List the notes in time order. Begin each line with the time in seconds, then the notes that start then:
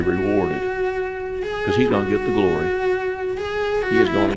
0.01 F#4
1.42 G#4
1.93 F#4
3.37 G#4
3.82 F#4
4.05 E4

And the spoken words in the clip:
rewarded because He's going to get the glory. He is going to